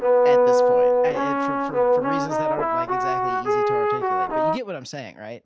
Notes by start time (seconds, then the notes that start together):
0.00 B3
1.16 C#4
1.72 B3
2.01 C#4
2.29 D#4
2.59 E4
2.88 F#4
3.45 G#4
4.01 F#4
4.29 D#4